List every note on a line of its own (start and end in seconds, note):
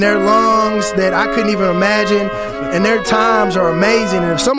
0.00 0.49 C#4
0.00 0.23 E4
0.00 0.48 C#5
0.00 0.49 E5
0.23 0.49 F#4
0.48 1.00 G#3
0.48 3.02 G#4
0.48 0.98 C5
0.48 1.00 D#5
1.00 1.49 C#4
1.00 1.50 C#5
1.00 1.52 E5
1.49 2.50 G#3
1.49 2.50 C5
1.49 2.51 D#5
2.51 2.77 C#4
2.51 3.52 C#5
2.51 3.01 E5
2.78 3.03 B3
3.04 3.52 A#3
3.04 4.03 F#4
3.04 3.53 F#5
3.52 3.77 B3
3.52 4.49 B4
3.52 3.99 D#5
3.78 4.03 A3
3.99 4.49 G#3
3.99 4.27 B3
3.99 4.49 E5
4.27 4.49 C#4